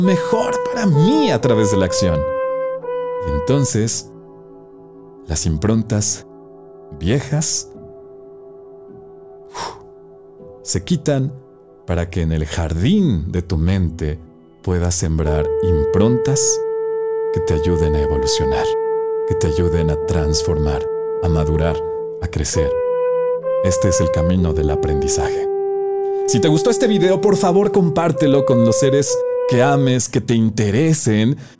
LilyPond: \new Staff \with { instrumentName = "horn" } { \time 4/4 \tempo 4 = 64 b'4 a'8 b'8 c''4 b'4 | g'1~ | g'1~ | g'1~ |
g'16 a'2.~ a'8.~ | a'1 | b'4 c''4 g'2~ | g'2 c''4 b'4 | }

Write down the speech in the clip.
mejor para mí a través de la acción. Y entonces, las improntas viejas se quitan para que en el jardín de tu mente puedas sembrar improntas que te ayuden a evolucionar que te ayuden a transformar, a madurar, a crecer. Este es el camino del aprendizaje. Si te gustó este video, por favor compártelo con los seres que ames, que te interesen,